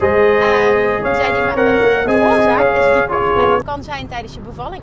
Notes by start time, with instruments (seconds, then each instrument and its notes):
0.00 tuba G#3, trombone G#4, horn C5, trumpet D#5
1.01 tuba C#4, horn C#5, trumpet F5
1.54 tuba C4, trombone A#4, trumpet F#5
1.81 tuba A#3
2.05 tuba C4, trombone G#4, horn D#5, trumpet G#5
2.56 tuba C#4, horn C#5, trumpet F5
3.08 trombone F4, horn G#4, trumpet C#5
3.36 tuba B3